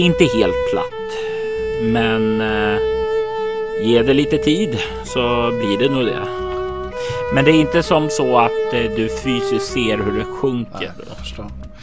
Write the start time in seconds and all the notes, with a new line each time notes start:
0.00 B4
0.90 A4
5.07 B4
6.02 F#4
6.91 B4
7.85 A4
9.22 G4
9.69 F#4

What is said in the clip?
inte helt platt, men eh, ge det lite tid så blir det nog det. Men det är inte som så att eh, du fysiskt ser hur det sjunker. Nej, jag förstår.